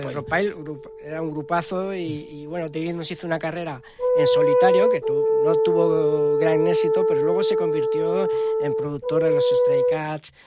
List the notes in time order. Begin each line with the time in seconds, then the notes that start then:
0.00 A4
3.99 B4
5.02 A4
9.02 B4